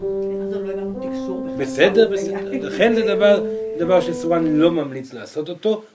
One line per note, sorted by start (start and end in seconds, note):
0.00 0.94 G3
0.94 1.89 C4
1.89 2.84 G3
2.86 3.81 A3
3.81 4.75 B3